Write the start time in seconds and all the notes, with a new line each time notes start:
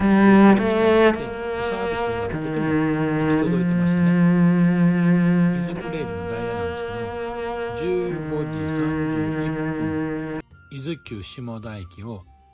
0.00 G3
0.58 A3
1.14 A#3
2.32 D#3
3.45 F3
5.80 A#3
8.09 D#3